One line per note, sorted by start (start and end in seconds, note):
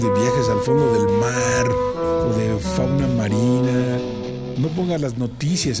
0.00 0.65 B3
0.65 1.30 A#3
1.32 1.93 B3
1.93 2.58 E3
2.63 3.27 F#3
3.27 4.57 B2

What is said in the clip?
de viajes al fondo del mar o de fauna marina. No pongas las noticias